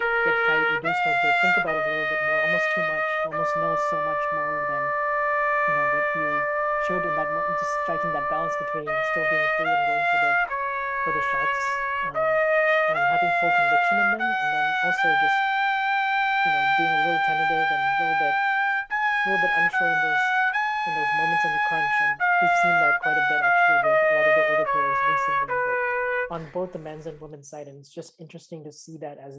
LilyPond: \new Staff \with { instrumentName = "trumpet" } { \time 4/4 \tempo 4 = 73 ais'4 f''4 dis''2 | d''1~ | d''2~ d''8. dis''4 f''16~ | f''8. cis''2 dis''4 f''16~ |
f''4~ f''16 fis''4 g''4.~ g''16~ | g''2. gis''4 | fis''4 gis''2 f''4 | fis''8 f''8 dis''4 cis''4 b'4 | }